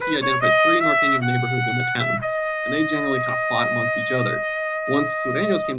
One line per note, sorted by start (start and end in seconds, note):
0.00 0.19 B4
0.21 0.40 C#5
0.40 0.80 D#5
0.80 1.20 E5
1.21 1.99 F#5
1.99 2.19 E5
2.21 5.78 D#5